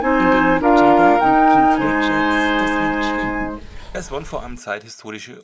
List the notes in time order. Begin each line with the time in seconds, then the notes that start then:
0.00 C4 D#4 C5 G#5
0.60 D4 F4 A#4 F5
1.20 D#4 G5
1.75 C5 G#5
1.81 G#3